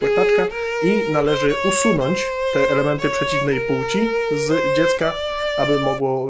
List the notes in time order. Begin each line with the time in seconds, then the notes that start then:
0.01 G#4
0.50 A#4
1.26 C5
1.48 C#5
2.00 C5
2.98 C#5
3.51 A#4
4.49 C5
5.00 D5